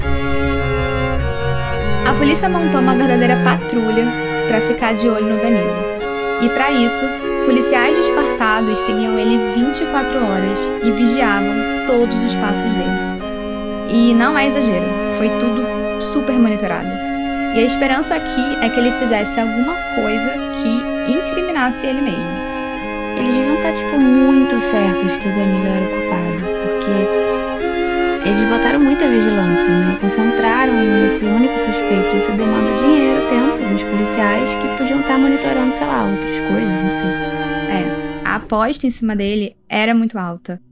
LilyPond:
<<
  \new Staff \with { instrumentName = "violin" } { \time 4/4 \tempo 4 = 50 f''4 fis''4 gis''4 fis''4 | dis''4 f''4 cis''4 fis''4~ | fis''4 f''4 fis''4 dis''4~ | dis''2 f''4 fis''4 |
f''4 dis''4 gis''2~ | gis''2 dis''4 f''8 g''8 | gis''4 g''4 f''4 dis''4 | f''2 g''2 | }
  \new Staff \with { instrumentName = "violin" } { \time 4/4 cis''2. ais'4 | c''4 cis''4 gis'4 cis''8 ais'8 | gis'2 ais'4 gis'4~ | gis'1~ |
gis'2. c''4 | cis''4 c''4 gis'4. ais'8 | f'4 g'8 a'8 ais'8 gis'8 g'4 | c''4 ais'2. | }
  \new Staff \with { instrumentName = "viola" } { \time 4/4 gis'4 ais'4 gis'4 ais'4 | gis'2 f'4 fis'4 | dis'4 cis'2 c'4~ | c'2 cis'4 dis'4 |
cis'2 dis'2 | f'4 dis'4 gis'4 f'8 e'8 | f'4 ais8 c'8 d'4 dis'4~ | dis'4 d'4 dis'4 d'4 | }
  \new Staff \with { instrumentName = "cello" } { \time 4/4 cis'8 c'8 ais8 gis8 fis8 f8 dis4 | gis4 cis'4. b8 ais4 | c'4 cis'4 fis4 gis4~ | gis2 cis'4 c'4 |
cis'2 c'4 gis4 | cis'4 gis4 c'4 cis'4 | d'4 dis'4 ais4 c'8 ais8 | gis4 ais4 dis2 | }
>>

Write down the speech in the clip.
A polícia montou uma verdadeira patrulha para ficar de olho no Danilo. E para isso, policiais disfarçados seguiam ele 24 horas e vigiavam todos os passos dele. E não é exagero, foi tudo super monitorado. E a esperança aqui é que ele fizesse alguma coisa que incriminasse ele mesmo. Eles deviam estar, tá, tipo, muito certos que o Danilo era o culpado, porque eles botaram muita vigilância, né? E concentraram nesse único suspeito. Isso demanda dinheiro, tempo dos policiais que podiam estar monitorando, sei lá, outras coisas, não sei. É. A aposta em cima dele era muito alta.